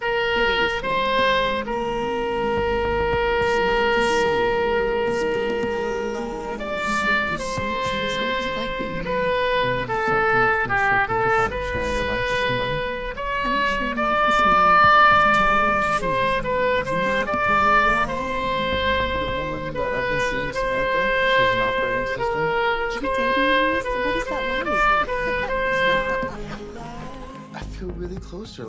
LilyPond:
\new Staff \with { instrumentName = "oboe" } { \time 4/4 \tempo 4 = 73 ais'4 c''4 ais'2~ | ais'1 | d''4 c''2 b'4 | a'4 g'8 a'8 b'2 |
cis''4 d''2~ d''8 c''8 | b'8 c''8 d''4 c''2 | b'4 c''2 ais'4 | c''4 b'8 c''8 d''8 b'8 c''4 | }